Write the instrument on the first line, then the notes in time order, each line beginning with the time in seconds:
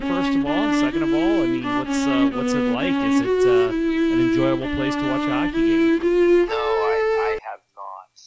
viola
0.00 C#4
0.46 D4
0.92 E4
1.63 D4
1.85 C#4
2.31 B3
2.78 C#4
3.24 F#4
3.68 E4
4.63 D4
5.53 E4
6.01 F4
6.47 A4